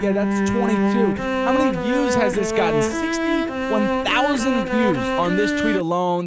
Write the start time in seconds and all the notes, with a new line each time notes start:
0.00 G3
1.17 C4
1.74 B3
2.36 A3
2.91 E4
3.48 C4
4.08 D4
4.37 C4
4.67 B3
4.94 C4
5.26 D4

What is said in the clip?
Yeah, that's 22. How many views has this gotten? 60 1,000 views on this tweet alone.